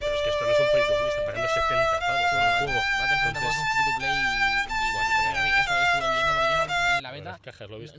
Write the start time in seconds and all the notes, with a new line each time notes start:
0.01 D5
1.35 E5
2.00 F5
2.66 G5
3.34 A5
3.99 G5
4.69 A5
5.34 G5
5.67 F5
6.00 E5
6.68 F5